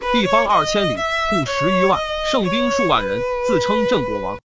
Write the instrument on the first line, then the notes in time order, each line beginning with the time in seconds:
violin
0.01 B4
0.23 C#5
0.49 D#5
0.96 E5
1.45 C#5
1.92 D#5
2.44 C#5
2.95 B4